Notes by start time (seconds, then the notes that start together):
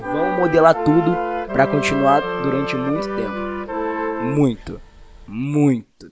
0.00 B3 D4 G4 G5
0.36 E4
0.72 A3 F4 A4 F5
1.11 B4
1.46 G3 G4 C5 E5
2.19 F3 A4 D5
2.93 G3 G4 B4
3.31 F4
3.66 A3 E4 A4 C5